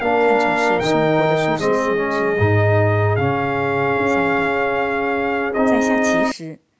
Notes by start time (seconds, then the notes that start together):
0.00 A#3 D4 A#4 F5
0.79 D#3 D#4 G5
1.59 G#3 C4 G#4 D#5
1.96 C#4
2.38 G#2 D#4
3.16 C#3 C#4 F5
3.97 C#4
5.53 C4 D#4 D#5